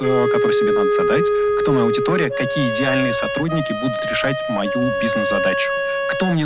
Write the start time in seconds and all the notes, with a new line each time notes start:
0.00 G#4
2.29 C#5
3.47 D#5
4.62 C#5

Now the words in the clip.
э, который себе надо задать. Кто моя аудитория? Какие идеальные сотрудники будут решать мою бизнес-задачу? Кто мне